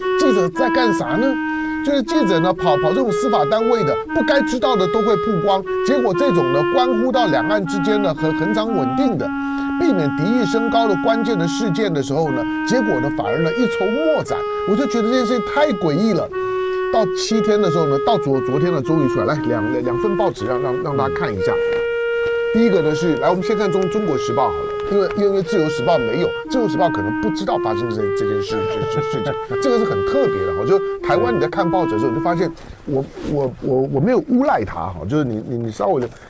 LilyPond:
\new Staff \with { instrumentName = "clarinet" } { \time 4/4 \tempo 4 = 59 fis'8 e'8 dis'4 e'8 fis'8 gis'8 a'8 | dis'8 gis'4 fis'8 f'4 dis'8 cis'8 | dis'8 c'8 cis'2. | dis'4 ais'4 gis'2 |
fis'4 gis'4 fis'8 f'8 dis'8 f'8 | fis'8 gis'8 ais'2 gis'4~ | gis'4 ais'4 dis'4 f'8 g'8 | a'4 g'4. f'8 e'4 | }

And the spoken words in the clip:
记者在干啥呢？就是记者呢跑跑这种司法单位的，不该知道的都会曝光。结果这种呢关乎到两岸之间的很恒常稳定的、避免敌意升高的关键的事件的时候呢，结果呢反而呢一筹莫展。我就觉得这件事情太诡异了。到七天的时候呢，到昨昨天呢，终于出来，来两两份报纸让让让大家看一下。第一个呢是来，我们先看中中国时报好了，因为因为自由时报没有，自由时报可能不知道发生这这件事这这事情，这个是很特别的哈。就台湾你在看报纸的时候，你就发现我我我我没有诬赖他哈，就是你你你稍微的，